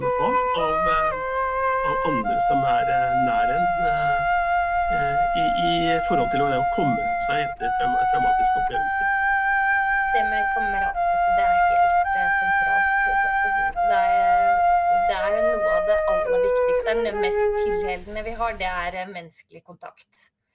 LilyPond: \new Staff \with { instrumentName = "flute" } { \time 4/4 \tempo 4 = 107 b'4 dis''4 c''2 | f''1~ | f''1~ | f''4. fis''2 g''8~ |
g''2.~ g''8 f''8~ | f''4. g''2~ g''8~ | g''8 f''2~ f''8 dis''4~ | dis''4 b'4 ais'8 gis'4. | }